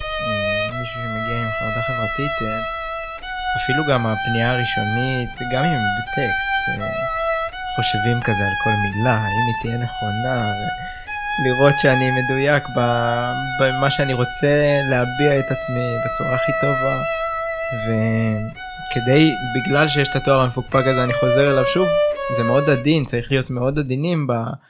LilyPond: \new Staff \with { instrumentName = "violin" } { \time 4/4 \tempo 4 = 84 dis''4 e''2.~ | e''8 fis''4 g''2 fis''8~ | fis''8 g''4 e''4 fis''4 gis''8~ | gis''8 a''4 fis''2 gis''8~ |
gis''4. fis''2~ fis''8~ | fis''8 gis''8 fis''8 e''2~ e''8~ | e''2 fis''2~ | fis''4 e''8 d''8 cis''8 d''8 cis''4 | }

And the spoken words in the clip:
אה, מישהו שמגיע עם חרדה חברתית אה, אפילו גם הפנייה הראשונית גם אם בטקסט אה, חושבים כזה על כל מילה האם היא תהיה נכונה לראות שאני מדויק במה שאני רוצה להביע את עצמי בצורה הכי טובה. וכדי בגלל שיש את התואר המפוקפק הזה אני חוזר אליו שוב זה מאוד עדין צריך להיות מאוד עדינים